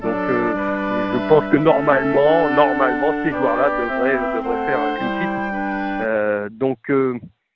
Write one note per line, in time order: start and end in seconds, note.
0.00 0.52 F#3
0.00 1.65 D4
0.00 0.55 A4
0.00 1.11 D5
0.52 1.62 G3
0.52 1.66 B4
1.12 2.22 E5
1.65 2.23 A3
1.65 2.20 C#4
1.65 3.31 A4
2.21 3.31 D3
2.21 3.86 D4
2.21 3.30 F#5
3.30 3.86 B3
3.30 4.41 G4
3.30 3.85 D5
3.87 4.11 C4
3.87 4.71 C4
3.87 4.42 E5
4.11 4.38 B3
4.42 4.98 A3
4.42 5.52 C5
4.42 4.96 F#5
4.71 4.96 D4
4.96 6.06 G3
4.96 5.50 E4
4.96 6.06 G5
5.50 6.05 D4
5.50 6.06 B4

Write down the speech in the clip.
Donc, euh, je pense que normalement, normalement, ces joueurs-là devraient devraient faire un clean sheet. Euh, donc, euh,